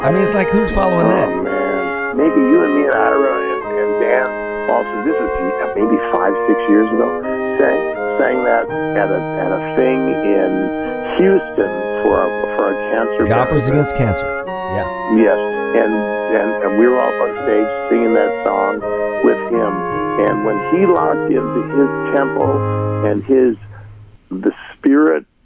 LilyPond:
<<
  \new Staff \with { instrumentName = "trumpet" } { \time 4/4 \tempo 4 = 83 dis''2 f''4 dis''4 | cis''4 c''2. | d''2 dis''4 f''4 | g''1 |
gis''2 dis''4 f''4 | ais''4 gis''2 dis''4 | f''2 dis''4 cis''4 | c''4 ais'8 gis'8 ais'4 gis'4 | }
  \new Staff \with { instrumentName = "horn" } { \time 4/4 c''8 ais'8 gis'2~ gis'8 fis'8 | e'8 fis'8 gis'2 c''4 | ais'4. gis'8 g'4 c''8 ais'8~ | ais'1 |
c''2. cis''4~ | cis''4 c''8 ais'8 c''2 | cis''2 c''8 ais'8 gis'4~ | gis'2 g'4 dis'4 | }
  \new Staff \with { instrumentName = "trombone" } { \time 4/4 gis'4 dis'4 cis'4 c'4 | cis'4 dis'4. f'8 fis'4 | f'2 dis'4. d'8 | dis'1~ |
dis'2 gis'2 | fis'8 f'8 dis'8 cis'8 dis'4 gis'4~ | gis'4 ais'4 dis'4 f'4~ | f'4 ais8 c'8 cis'4 c'4 | }
  \new Staff \with { instrumentName = "tuba" } { \time 4/4 gis8 ais8 c'4 cis'4 gis4 | a4 gis2 a4 | ais4. b8 c'8 ais8 gis8 ais8 | dis2 dis'4 b8 ais8 |
gis2. cis'4 | fis4 gis2. | cis'4 ais4 gis8 g8 f8 dis8 | cis4 dis2 gis,4 | }
>>